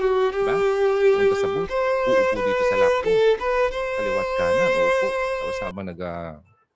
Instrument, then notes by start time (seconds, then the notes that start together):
violin
0.00 F#4
0.32 G4
1.69 C5
2.35 B4
3.04 A4
3.39 B4
3.71 C5